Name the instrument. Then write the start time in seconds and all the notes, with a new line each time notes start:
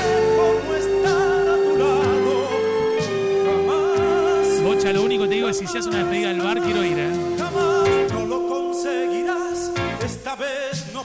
horn
0.00 A4
0.65 G4
2.48 A4
3.06 G4
5.68 F4
7.50 G4
8.13 F4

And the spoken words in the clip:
por no estar a tu lado. Bocha, lo único que te digo es si se hace una despedida del bar, quiero ir, ¿eh? jamás no lo conseguirás. Esta vez no